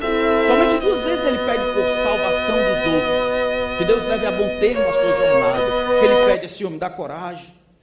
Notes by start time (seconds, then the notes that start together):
0.00 C4 E4 A4 E5
0.80 B3 F#4 B4 D#5
4.72 A#3 C#5
5.53 B3 B4 D#5